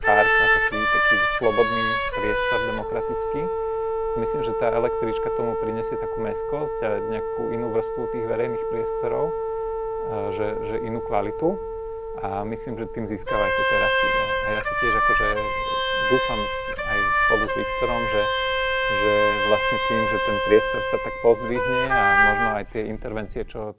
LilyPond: \new Staff \with { instrumentName = "oboe" } { \time 4/4 \tempo 4 = 85 a'4 d''4 cis''4 b'4 | a'1~ | a'1~ | a'1~ |
a'2~ a'8. c''4~ c''16~ | c''8. d''4 c''2 d''16~ | d''8. c''2.~ c''16~ | c''2~ c''8 b'8 g'4 | }